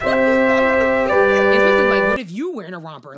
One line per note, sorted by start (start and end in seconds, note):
0.00 1.10 C4
0.00 2.16 G4
0.00 1.09 C5
0.00 1.08 E5
1.08 2.16 G3
1.08 2.16 B4
1.08 2.16 D5